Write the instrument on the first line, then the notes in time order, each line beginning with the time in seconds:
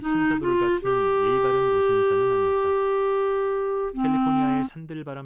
clarinet
0.00 D#4
0.40 F4
0.82 G4
3.93 C4